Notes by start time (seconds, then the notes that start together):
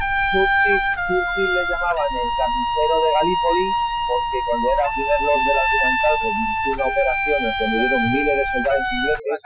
0.00 G5
0.96 F5
1.96 A#5
4.83 A5
6.77 G5
8.69 F#5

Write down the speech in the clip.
Churchill, Churchill le llamaban el carnicero de Galípoli porque cuando era primer lord del almirantazgo dirigió una operación en que murieron miles de soldados ingleses